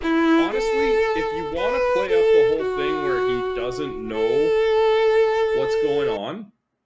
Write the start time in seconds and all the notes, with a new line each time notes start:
0.02 E4
0.51 A4
1.56 B4
2.08 A4
2.58 F#4
4.12 A4